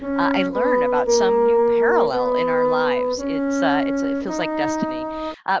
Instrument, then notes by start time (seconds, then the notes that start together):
bassoon
0.00 C#4
0.52 B3
1.05 A#3
2.09 B3
3.16 C#4
4.27 D#4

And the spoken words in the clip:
uh, I learn about some new parallel in our lives. It's uh, it's it feels like destiny. Uh,